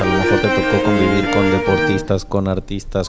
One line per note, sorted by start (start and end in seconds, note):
0.00 0.20 D#4
0.00 0.21 G4
0.00 0.42 A#4
0.00 0.83 G5
0.21 0.43 D4
0.21 0.41 F4
0.42 0.62 C4
0.42 1.24 D#4
0.42 1.23 C5
0.62 0.82 A#3
0.82 1.23 G#3
0.82 1.64 F5
1.23 1.66 A#3
1.23 1.63 D4
1.23 2.04 A#4
1.63 2.06 D#3
1.63 2.03 A#3
1.63 2.05 G5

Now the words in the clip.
a lo mejor te tocó convivir con deportistas, con artistas,